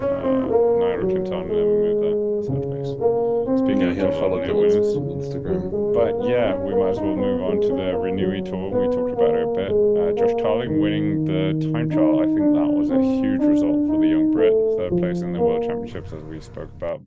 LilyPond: \new Staff \with { instrumentName = "tuba" } { \time 4/4 \tempo 4 = 121 cis'8 c'8 ais4 fis4 gis4~ | gis4 cis4 ais4 c'4 | cis'4 gis4 cis4 fis8 gis8 | ais8 b8 cis'8 ais8 dis'8 b8 gis8 cis'8 |
ais8 fis4 b4 ais4 gis8~ | gis8 ais4 dis2~ dis8 | dis'4 d'4 c'4 d'4 | dis'4 a4 f4 ais4 | }